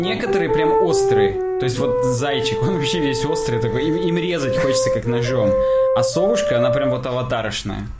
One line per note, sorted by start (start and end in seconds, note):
0.00 0.22 F#4
0.25 0.47 G4
0.47 0.88 A4
0.88 1.31 G4
1.31 1.74 F#4
1.75 2.18 B4
2.18 4.37 A4
4.37 5.03 C5
5.04 5.25 A#4
5.25 6.12 C5
6.13 7.00 D5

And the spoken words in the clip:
некоторые прям острые. То есть вот зайчик, он вообще весь острый такой, им, им резать хочется как ножом. А совушка, она прям вот аватарочная.